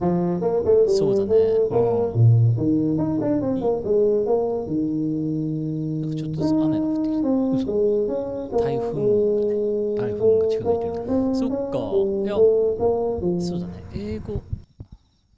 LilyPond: \new Staff \with { instrumentName = "tuba" } { \time 4/4 \tempo 4 = 141 f4 ais8 a8 g4 a4 | ais4 ais,4 dis4 dis'8 d'8 | c'8 ais8 gis4 ais4 dis4~ | dis2. dis'4~ |
dis'4 c'4 gis4 cis'4 | ais4 gis2. | a4 ais4 c'4 cis'4 | g4 a4 ais4 f4 | }